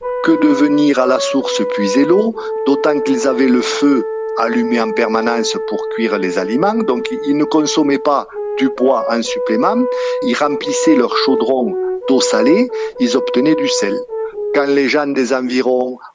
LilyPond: \new Staff \with { instrumentName = "horn" } { \time 4/4 \tempo 4 = 130 b'2 cis''4 b'4~ | b'4 a'2.~ | a'1~ | a'1~ |
a'2 gis'4 cis''4 | b'2~ b'8 a'8 b'4 | a'4 fis'4 b'4. a'8 | b'2~ b'8 a'8 gis'4 | }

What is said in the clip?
que de venir à la source puiser l'eau, d'autant qu'ils avaient le feu allumé en permanence pour cuire les aliments, donc ils ne consommaient pas du bois en supplément, ils remplissaient leur chaudron d'eau salée, ils obtenaient du sel. Quand les gens des environs